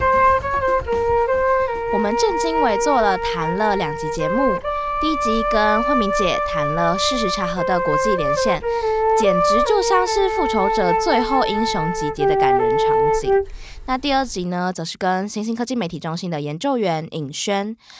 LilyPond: \new Staff \with { instrumentName = "flute" } { \time 4/4 \tempo 4 = 143 c''4 cis''8 c''8 ais'4 c''4 | ais'1~ | ais'2 c''4 d''4~ | d''1~ |
d''2 c''4. d''8 | c''8 ais'8 a'4 d''4 ais'4 | a'1~ | a'4 g'4 a'4. g'8 | }